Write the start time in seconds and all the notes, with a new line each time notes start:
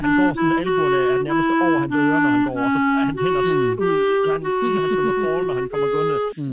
0.01 D4
0.34 E4
0.62 F#4
1.25 E4
1.87 D4
2.51 C#4
3.13 F#4
3.77 G4
4.41 F#4
5.70 G#4